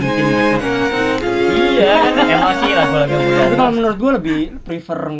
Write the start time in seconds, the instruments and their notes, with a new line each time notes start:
0.00 cello G#3, viola D#4, violin C5 G#5
0.58 cello A#3, viola C#4, violin A#4 F#5
0.91 cello C4, viola D#4
1.19 cello C#4, viola F4, violin G#4 F5
1.84 cello C4, viola D#4, violin D#5
2.14 violin F5
2.45 cello A#3, viola C#4, violin C#5 F#5
3.05 cello G#3, viola F4, violin C5 F5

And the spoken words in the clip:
mungkin mereka engas dengan lirik. iya kan emang sih lagu-lagu Bruno tapi kalau Mars. menurut gua lebih prefer